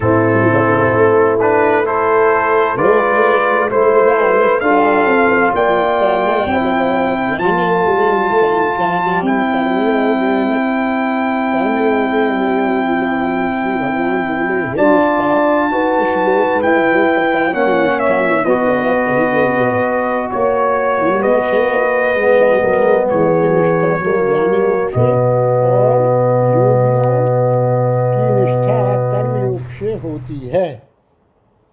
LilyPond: <<
  \new Staff \with { instrumentName = "trumpet" } { \time 4/4 \tempo 4 = 65 a'4. b'8 c''4 d''4 | c''4 f''4 g''2 | a''2 g''2~ | g''1 |
a''2 g''4 fis''8 e''8 | dis''2 cis''4 dis''4~ | dis''4 cis''2 dis''4~ | dis''1 | }
  \new Staff \with { instrumentName = "horn" } { \time 4/4 e'2 a'4 b'4 | c''8 b'8 a'4 d''4 c''4~ | c''1~ | c''1 |
d''4 b'2 cis''4 | b'2 cis''4 b'4~ | b'8 ais'8 gis'4 fis'2~ | fis'1 | }
  \new Staff \with { instrumentName = "trombone" } { \time 4/4 c'4. d'8 e'4 f'4 | e'4 f'2 e'4 | f'2 e'2~ | e'1 |
f'4 fis'4 e'4 cis'4 | fis'1 | b2 ais4 b4~ | b1 | }
  \new Staff \with { instrumentName = "tuba" } { \time 4/4 a,4 a2 gis4 | a4 d'8 c'8 ais4 c'4 | f8 g8 a8 f8 c'2~ | c'1 |
d'4 dis'4 e'4 ais4 | b2 ais4 b8 ais8 | gis8 fis8 e4 fis4 b,4~ | b,1 | }
>>